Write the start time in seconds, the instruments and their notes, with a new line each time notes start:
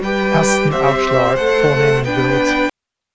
0.00 cello G3, viola G4, violin B4 G5
0.70 cello C4, violin C5 E5
1.35 cello A3, viola A4, violin F#5
2.04 cello B3, viola D4, violin B4 G5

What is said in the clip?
ersten Aufschlag vornehmen wird